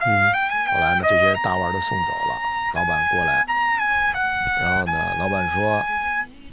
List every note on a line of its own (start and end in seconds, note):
0.00 0.33 F5
0.33 0.49 G5
0.49 0.66 G#5
0.66 1.01 G5
1.02 1.34 D#5
1.34 2.74 A#5
2.75 3.45 G#5
3.47 3.78 A#5
3.78 4.13 G#5
4.14 4.83 F#5
4.86 6.25 G#5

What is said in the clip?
嗯。后来呢，这些大腕都送走了，老板过来，然后呢，老板说。